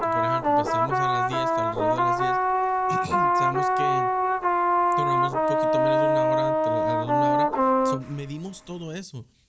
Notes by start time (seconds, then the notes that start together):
0.00 E4
0.42 D4
0.66 E4
0.90 F#4
1.32 E4
1.79 D#4
1.97 F4
2.18 F#4
3.11 F4
3.54 F#4
4.42 F4
5.34 D#4
7.06 D4
7.55 C4